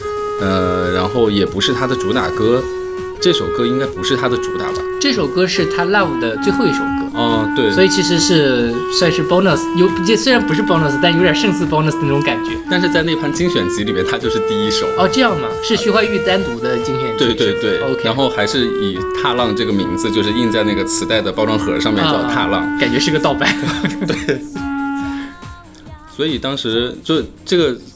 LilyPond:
\new Staff \with { instrumentName = "clarinet" } { \time 4/4 \tempo 4 = 76 gis'2 fis'2 | gis'4 fis'2 g'8 e'8 | cis'4 d'2 fis'4 | e'4 d'2 e'4 |
d'8 e'8 f'8 g'8 a'2 | ais'4 a'4 ais'4 a'8 g'8 | fis'4 e'2 d'4~ | d'2. cis'4 | }